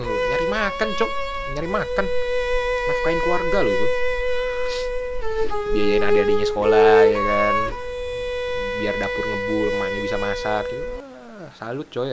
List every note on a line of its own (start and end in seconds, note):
0.04 0.55 B4
0.55 1.64 C#5
1.64 5.21 B4
5.21 5.48 A4
5.49 6.59 G#4
6.62 7.14 A4
7.14 7.69 C#5
7.71 11.00 B4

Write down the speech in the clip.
nyari makan cok. Nyari makan. Nafkain keluarga lo itu. Biayain adik-adiknya sekolah ya kan. Biar dapur ngebul emaknya bisa masak gitu. Ah, salut coy.